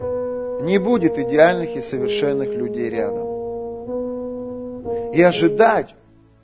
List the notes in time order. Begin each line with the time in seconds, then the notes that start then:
0.00 B3
0.95 A#3
1.94 G#3
2.92 A#3
3.86 B3
4.84 A#3
5.31 G#3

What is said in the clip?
не будет идеальных и совершенных людей рядом. И ожидать,